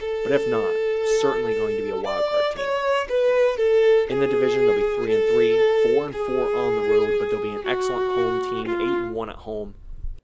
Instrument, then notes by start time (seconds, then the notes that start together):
violin
0.00 A4
2.05 D5
2.57 C#5
3.09 B4
3.57 A4
4.10 G#4
5.07 A4
6.12 G#4
7.64 F#4
8.65 F4